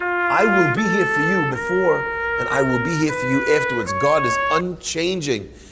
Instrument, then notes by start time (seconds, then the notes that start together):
trumpet
0.00 F4
0.76 A4
1.53 A#4
3.08 B4
3.85 C#5